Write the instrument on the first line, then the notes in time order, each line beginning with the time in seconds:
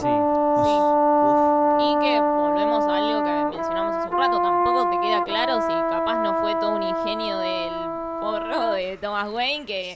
trombone
0.00 D4
3.54 E4
4.11 F4
5.28 E4